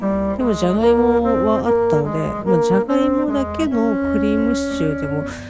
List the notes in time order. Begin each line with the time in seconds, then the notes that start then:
0.00 G3
0.37 G#3
0.81 A#3
1.23 C4
1.64 A#3
2.03 G#3
2.44 A#3
2.87 C4
3.27 G#3
3.69 C#4